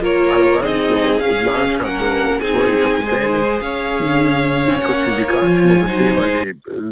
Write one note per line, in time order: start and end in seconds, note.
0.00 0.60 A#3
0.00 0.60 F4
0.00 0.61 A#4
0.00 0.62 C#5
0.60 1.20 C4
0.60 1.21 D#4
0.60 1.81 G#4
0.60 1.20 D#5
1.20 1.80 C#4
1.20 2.43 C#4
1.20 1.79 F5
1.80 2.40 A#3
1.80 2.41 A#4
1.80 2.40 F#5
2.40 3.00 C4
2.40 3.03 D#4
2.40 3.01 G#4
2.40 3.59 G#5
3.00 3.60 G#3
3.00 4.66 G#4
3.00 3.62 C5
3.59 4.65 C#4
3.59 5.86 C#5
3.59 4.79 F5
4.66 4.81 C4
4.66 5.11 C#4
4.79 5.41 A#3
4.79 5.24 F#5
5.11 5.26 D#4
5.27 5.86 F4
5.27 6.44 G#5
5.41 5.86 F3
5.86 6.17 F#3
5.86 6.44 D#4
5.86 6.44 C5
6.18 6.44 G#3